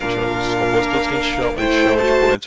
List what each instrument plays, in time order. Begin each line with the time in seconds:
0.00 cello A#2, viola D4, violin A#4 F5
0.80 cello A#3
1.55 cello A3, viola E4, violin C5 G5
1.98 viola F#4, violin A5